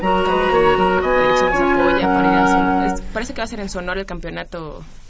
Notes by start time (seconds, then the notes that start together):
0.00 F#3 F#4 A#4 A#5
0.27 G#3 B4
0.50 A#3 C#5
0.77 F#3 A#4
1.01 B3 D#5 G#5
1.50 C#4 F4 C#5
1.78 B4
1.99 F#3 C#4 A#4 F#5